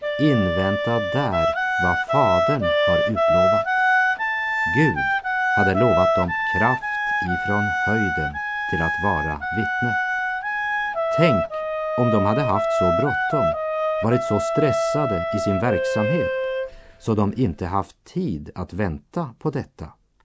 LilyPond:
\new Staff \with { instrumentName = "clarinet" } { \time 4/4 \tempo 4 = 115 d''2~ d''8 e''8 fis''4 | e''4 d''4 e''4 fis''4 | a''4. g''8 fis''4 e''4 | a''4 gis''4 fis''2 |
gis''2 fis''2 | gis''4 e''4 dis''2 | e''4 fis''8 e''8 dis''4 e''4~ | e''2 c''2 | }